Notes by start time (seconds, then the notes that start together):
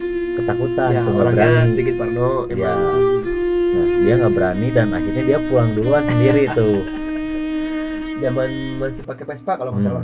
0.00 F4
2.58 G4
3.23 F4
4.52 D#4
5.83 D4
6.44 D#4